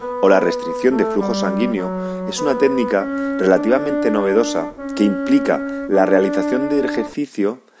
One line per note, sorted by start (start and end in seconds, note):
0.00 0.86 B3
0.90 1.18 A3
1.18 1.75 G3
1.75 2.34 F#3
2.35 2.95 B3
2.95 3.53 C#4
3.53 4.72 D4
4.77 5.90 C#4
5.90 7.09 D4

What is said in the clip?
o la restricción de flujo sanguíneo es una técnica relativamente novedosa que implica la realización del ejercicio